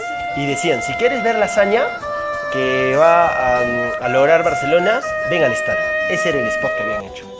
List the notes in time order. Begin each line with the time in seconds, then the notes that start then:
0.00 F5
2.01 D5
3.00 D#5
4.03 F5
5.01 D#5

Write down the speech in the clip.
Y decían, si quieres ver la hazaña que va a, a lograr Barcelona, ven al estadio. Ese era el spot que habían hecho.